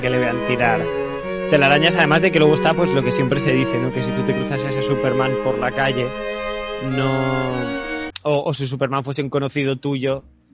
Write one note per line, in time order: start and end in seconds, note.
0.00 0.28 B3
0.00 0.30 D#4
0.00 1.21 B4
0.00 0.61 D#5
0.28 0.58 G#3
0.28 0.45 E4
0.48 0.61 F#4
0.61 0.90 E3
0.61 1.21 G#4
0.61 2.41 C#5
0.90 1.20 C#3
1.21 3.92 F#3
1.21 3.31 F#4
1.21 2.41 A#4
2.42 2.72 G#4
2.42 2.70 B4
2.70 2.98 F#4
2.70 2.99 A#4
2.98 3.29 G#4
2.98 3.29 B4
3.30 3.90 E4
3.30 4.50 A#4
3.30 3.90 C#5
3.90 4.52 G3
3.90 5.70 D#4
3.90 4.53 D#5
4.50 6.88 G#3
4.50 5.70 G#4
4.50 5.71 C5
5.70 7.50 G#4
5.70 6.90 C5
5.70 6.90 D#5
6.88 7.48 C#4
6.88 8.10 C#5
6.88 7.50 F5
7.50 8.10 A#3
7.50 7.81 C#4
7.50 8.10 F#5
7.84 8.10 D#4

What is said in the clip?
que le vean tirar telarañas, además de que luego está, pues, lo que siempre se dice, ¿no? Que si tú te cruzas ese Superman por la calle, no... O, o si Superman fuese un conocido tuyo,